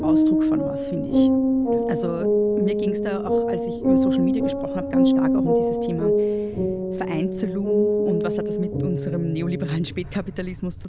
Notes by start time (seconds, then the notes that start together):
0.00 D#4
0.55 C#4
1.12 C4
1.65 A#3
2.19 G#3
3.27 A#3
3.83 C4
4.39 C#4
4.92 C4
5.45 A#3
5.99 G#3
6.56 F#3
7.63 G#3
8.74 C#3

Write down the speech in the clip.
Ausdruck von was, finde ich. Also mir ging es da auch, als ich über Social Media gesprochen habe, ganz stark auch um dieses Thema Vereinzelung und was hat das mit unserem neoliberalen Spätkapitalismus zu